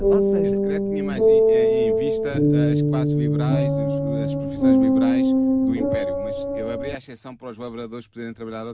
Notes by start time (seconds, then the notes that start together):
0.00 G3
1.17 A3
2.33 D3
3.48 C#4
4.60 C4
5.79 C#4